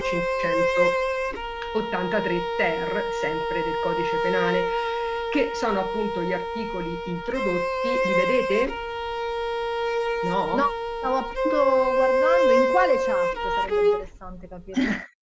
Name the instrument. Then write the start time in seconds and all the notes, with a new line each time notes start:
violin
0.00 C5
1.35 A#4
7.33 C5
8.68 A#4
11.35 C5
13.34 A#4
13.68 G#4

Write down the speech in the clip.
583 ter, sempre del codice penale, che sono appunto gli articoli introdotti. Li vedete? No? No, stavo appunto guardando in quale chat sarebbe interessante capire.